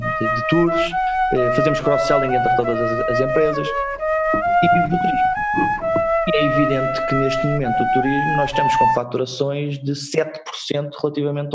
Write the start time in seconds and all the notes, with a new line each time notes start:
0.00 D#5
0.66 E5
0.90 F#5
1.35 D#5
1.82 E5
2.28 F#5
2.63 E5
2.73 D#5
3.52 C#5
3.98 D#5
4.41 F5
4.89 F#5
5.34 G#5
5.80 E5
6.25 D#5
6.69 E5
7.62 F#5
8.02 G#5
8.52 A5